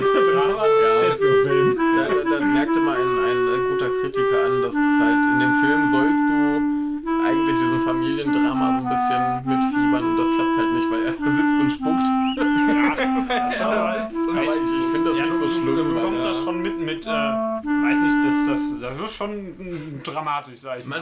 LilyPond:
\new Staff \with { instrumentName = "clarinet" } { \time 4/4 \tempo 4 = 102 g'4 a'4 g'8 fis'8 e'8 fis'16 e'16 | d'8 e'8 fis'2 g'4 | d'1 | e'2 d'8 c'8 b4 |
c'8 d'8 e'2 d'4 | c'4 d'4 c'8 b8 a4 | e'1~ | e'4 a4 d'2 | }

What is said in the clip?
Drama, Ja. Tetsuo-Film. Da, da, da merkte mal ein, ein äh, guter Kritiker an, dass halt in dem Film sollst du eigentlich diesem Familiendrama so ein bisschen mitfiebern und das klappt halt nicht, weil er da sitzt und spuckt. Ja, aber, sitzt und Aber ich, ich finde das ja, nicht du, so du, schlimm. du bekommst weil- das schon mit, mit äh, weiß nicht, das, das, das wird schon mm, dramatisch, sag ich mal.